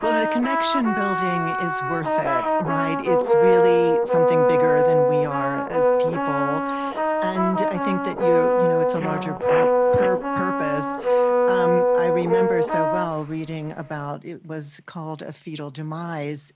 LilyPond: \new Staff \with { instrumentName = "trombone" } { \time 4/4 \tempo 4 = 147 dis'4 e'4 fis'2~ | fis'4 dis'8 e'8 dis'8 cis'4 b8 | ais2 b2~ | b4 cis'4 b4 cis'4~ |
cis'4 dis'4 e'8 dis'8 cis'4 | b2 fis4 b4~ | b4 cis'2 b4~ | b2 ais4 dis'4 | }